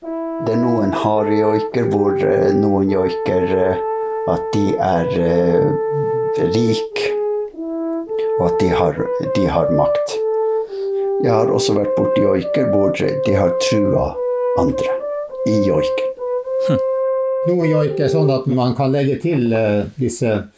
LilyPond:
\new Staff \with { instrumentName = "horn" } { \time 4/4 \tempo 4 = 104 e'2 a'4 g'4~ | g'4 a'2.~ | a'8 b'8 a'2. | gis'4 e'4 a'4. b'8 |
c''8 d''4 a'4 g'4.~ | g'8 c''4 d''4 c''4.~ | c''8 b'4 c''8 d''8 c''4. | b'8 c''2 b'8 g'4 | }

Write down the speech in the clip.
Det er noen harde joiker hvor uh, noen joiker uh, at de er uh, rik, og at de har, de har, makt. Jeg har også vært borti joiker hvor de har trua andre i joiken. Noen joik er sånn at man kan legge til uh, disse